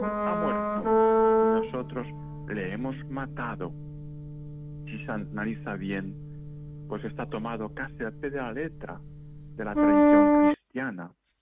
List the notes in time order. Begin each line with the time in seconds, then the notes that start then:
0.00 G#3
0.83 A3
1.62 D3
9.73 D4